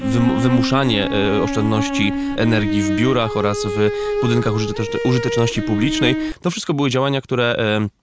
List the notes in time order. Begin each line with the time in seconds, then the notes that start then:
0.00 C4
0.83 C#4
2.38 D#4
3.21 G#4
4.75 A#4
5.54 D#4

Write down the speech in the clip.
wymuszanie e, oszczędności energii w biurach oraz w budynkach użyteczności publicznej. To wszystko były działania, które